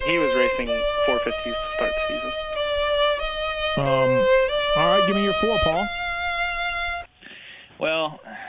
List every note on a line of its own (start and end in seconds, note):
0.00 0.64 C5
0.66 1.27 D5
1.27 2.55 D#5
2.55 3.19 D5
3.19 3.83 D#5
3.85 4.49 C5
4.49 5.10 D5
5.10 5.74 D#5
5.75 7.03 F5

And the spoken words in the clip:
He was racing 450s to start the season. Um. All right, give me your four, Paul. Well,